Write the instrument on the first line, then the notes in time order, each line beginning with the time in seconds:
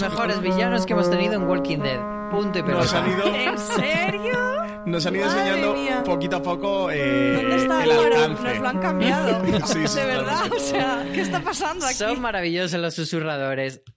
bassoon
0.00 G#3
0.43 F#3
0.88 F3
1.34 C#3
1.78 G#3
5.14 C#3
6.96 C#4
7.40 C4
7.83 A#3
8.27 G#3
8.72 F#3
9.63 G#3
10.51 C#3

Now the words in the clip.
los mejores villanos que hemos tenido en Walking Dead. Punto y pelota. Nos han ido... ¿En serio? Nos han ido Madre enseñando mía. poquito a poco eh, ¿Dónde está el Álvaro? alcance. Nos lo han cambiado. sí, sí, de verdad, totalmente. o sea, ¿qué está pasando aquí? Son maravillosos los susurradores.